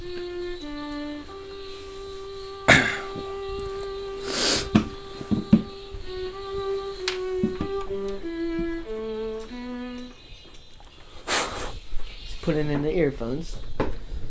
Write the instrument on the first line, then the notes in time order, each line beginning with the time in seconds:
viola
0.00 F4
0.60 D4
1.27 G4
6.03 F#4
6.32 G4
6.96 F#4
7.58 G4
7.86 G3
8.22 E4
8.85 A3
9.50 B3